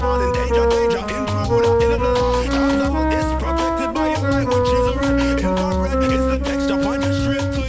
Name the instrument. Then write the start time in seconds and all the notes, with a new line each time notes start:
bassoon
0.00 B3
0.48 A#3
1.00 G#3
1.48 A#3
1.97 B3
2.44 C#4
2.92 D#4
3.45 E4
3.94 D#4
4.21 C#4
4.43 B3
4.94 C#4
5.41 F#3
5.90 C4
6.38 C#4